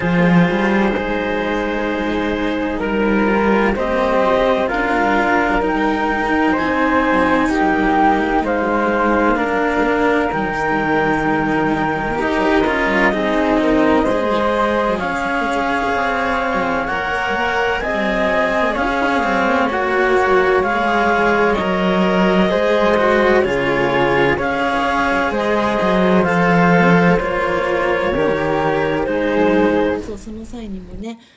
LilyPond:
<<
  \new Staff \with { instrumentName = "clarinet" } { \time 4/4 \tempo 4 = 64 c''2. ais'4 | dis''4 f''4 g''4 gis''4 | g''4 f''2 g''4~ | g''4 dis''2. |
f''2 fis''4 gis''4 | f''4 fis''4 f''4 dis''4~ | dis''4 cis''4 f''4 dis''4 | f''4 cis''2 c''4 | }
  \new Staff \with { instrumentName = "flute" } { \time 4/4 gis'2. ais'4 | c''4 ais'2 c''4 | g'4 c''4 ais'2~ | ais'2 gis'8 ais'8 c''4 |
cis''2. dis''4 | cis''1 | c''4 gis'4 cis''4 c''4~ | c''2 ais'4 gis'4 | }
  \new Staff \with { instrumentName = "cello" } { \time 4/4 f'4 dis'2~ dis'8 f'8 | g'4 f'4 dis'2~ | dis'2 d'4 dis'4~ | dis'4 g'8 f'8 dis'4 gis'4~ |
gis'2 ais'4 gis'4~ | gis'4 fis'4 gis'4 ais'4 | gis'8 fis'8 f'4 gis'2 | a'4 f'4 g'4 dis'4 | }
  \new Staff \with { instrumentName = "cello" } { \time 4/4 f8 g8 gis2 g4 | c'4 d'4 dis'4 c'4 | ais4 gis4 ais4 dis4~ | dis4 dis'8 cis'8 c'4 gis4 |
cis'4 c'4 ais4 c'4 | cis'8 c'8 ais4 gis4 fis4 | gis4 cis4 cis'4 gis8 fis8 | f4 ais4 dis4 gis4 | }
>>